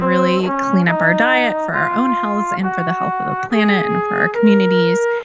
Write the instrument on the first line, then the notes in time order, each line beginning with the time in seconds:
trombone
0.00 C4
0.46 C#4
0.87 D#4
1.73 F4
2.63 F#4
3.51 G#4
4.34 A#4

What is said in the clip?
really clean up our diet for our own health and for the health of the planet and for our communities.